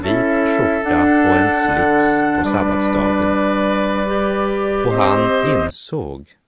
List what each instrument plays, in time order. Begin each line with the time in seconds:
0.00 bassoon C#4, clarinet E4, oboe A4, flute E5
0.82 clarinet D4, bassoon D4, flute F#5
1.64 bassoon D3
2.42 bassoon G3, oboe B4, flute D5
4.06 clarinet G4
4.88 bassoon C4, oboe C5, flute D#5